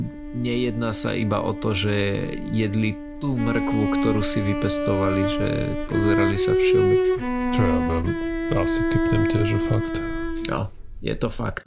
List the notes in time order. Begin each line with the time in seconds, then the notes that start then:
0.00 D4
3.36 C#4
4.19 D4
5.91 E4
6.33 F#4
7.18 B3
8.05 E4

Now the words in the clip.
nejedná sa iba o to, že jedli tú mrkvu, ktorú si vypestovali, že pozerali sa všeobecne. Čo ja viem, asi typnem tiež, že fakt. No, je to fakt.